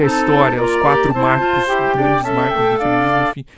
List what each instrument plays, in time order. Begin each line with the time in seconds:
0.00 bassoon C4, clarinet D#4, oboe A4, flute A5
0.55 bassoon A#3, clarinet F4, oboe D5, flute A#5
0.85 clarinet G4
1.09 bassoon C4, clarinet E4, oboe C5, flute A5
1.38 clarinet F4, bassoon F4
1.66 bassoon E4, clarinet G4, flute G5
1.96 bassoon D4, oboe D5
2.21 bassoon C#4, clarinet A4, oboe E5, flute A5
2.49 bassoon A3, flute G5
2.77 bassoon D4, oboe D5, flute F5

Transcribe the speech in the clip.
a história, os quatro marcos, grandes marcos do feminismo, enfim.